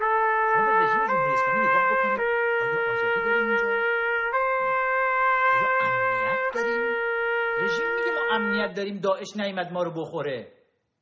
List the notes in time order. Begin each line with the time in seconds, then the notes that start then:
0.00 A4
1.08 C5
2.18 A#4
4.32 C5
6.54 A#4